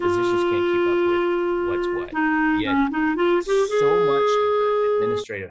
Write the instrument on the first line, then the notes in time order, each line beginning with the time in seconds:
clarinet
0.00 F4
2.12 D#4
2.63 C#4
2.89 D#4
3.15 F4
3.46 G4
3.68 G#4